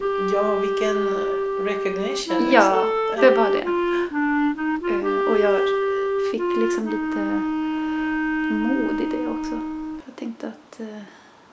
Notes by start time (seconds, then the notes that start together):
0.00 G4
2.26 E4
2.70 A4
3.16 G4
3.63 F4
4.10 D4
4.54 D#4
4.80 F4
5.02 G4
6.36 F4
6.83 D#4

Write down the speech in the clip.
Ja, vilken recognition. Liksom. ja, det var det. Eh, och jag fick liksom lite mod i det också. Jag tänkte att eh,